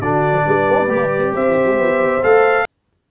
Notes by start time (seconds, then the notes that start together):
0.00 D3 D4 F#4 D5
0.45 G3 B4
0.88 G4
1.34 C4 C5 E5
1.77 B3
2.22 A3 A4 F5